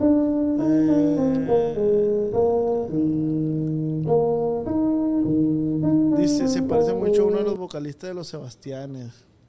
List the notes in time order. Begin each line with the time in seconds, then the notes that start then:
0.00 D4
0.59 D#4
0.87 D4
1.17 C4
1.47 A#3
1.74 G#3
2.32 A#3
2.89 D#3
4.07 A#3
4.65 D#4
5.24 D#3
5.82 D#4
6.11 D4
6.39 C4
6.71 A#3
7.00 G#3